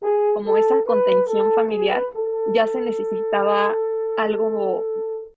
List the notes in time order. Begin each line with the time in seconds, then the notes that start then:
0.02 G#4
0.45 A4
0.85 B4
1.26 A4
1.69 G#4
1.89 B4
2.15 A4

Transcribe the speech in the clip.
como esa contención familiar, ya se necesitaba algo,